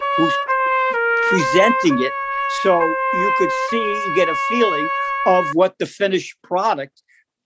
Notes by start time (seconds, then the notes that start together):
0.00 C#5
0.47 C5
0.93 A#4
1.38 C5
1.88 C#5
2.79 C5
3.68 C#5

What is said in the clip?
who's presenting it, so you could see, you get a feeling of what the finished product